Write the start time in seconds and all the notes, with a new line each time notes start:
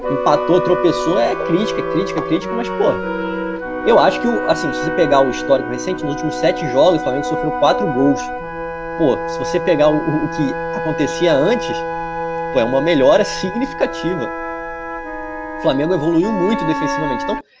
0.00 B3 F#4 B4 D5
1.20 E3 G4 C#5
2.40 F#3 F#4 A#4
3.00 E4 B4
3.59 B2 D#4 F#4
5.99 B4 F#5
7.21 B3
8.39 E3 E4 G#5
13.82 E4
15.03 D#4
16.20 C#4 C#5 A5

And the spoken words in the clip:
Empatou, tropeçou, é crítica, crítica, crítica, mas, pô, eu acho que, assim, se você pegar o histórico recente, nos últimos sete jogos, o Flamengo sofreu quatro gols. Pô, se você pegar o, o que acontecia antes, Pô, é uma melhora significativa. O Flamengo evoluiu muito defensivamente. Então,